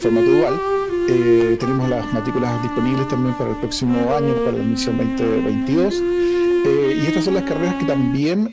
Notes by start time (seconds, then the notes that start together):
0.02 F4
0.46 G4
0.89 F4
1.61 G4
1.80 D4
3.88 C4
4.08 A#3
4.56 C4
5.89 F4
6.81 D#4
7.25 C#4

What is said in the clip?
formato dual, eh, tenemos las matrículas disponibles también para el próximo año, para la admisión 2022. Eh, y estas son las carreras que también